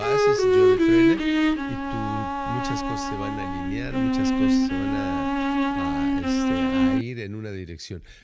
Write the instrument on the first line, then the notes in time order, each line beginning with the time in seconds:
viola
0.01 G#4
0.38 F#4
0.78 E4
1.18 D#4
1.55 C#4
3.91 C4
4.69 C#4
6.22 C4